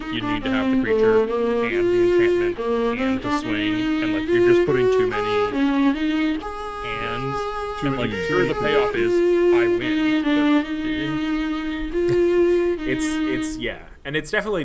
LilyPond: \new Staff \with { instrumentName = "viola" } { \time 4/4 \tempo 4 = 141 dis'8 d'8 c'4 a4 ais4 | f'2 ais4 c'8 d'8 | dis'2 f'4 fis'4 | gis'4 cis'4 dis'4 gis'4~ |
gis'2. ais'4 | gis'4 f'2 dis'4 | d'4 dis'2. | f'2 dis'2 | }